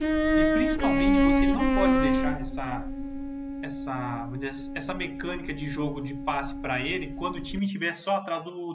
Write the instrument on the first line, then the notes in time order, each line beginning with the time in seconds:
viola
0.00 D#4
0.80 C#4
1.58 C4
2.33 C#4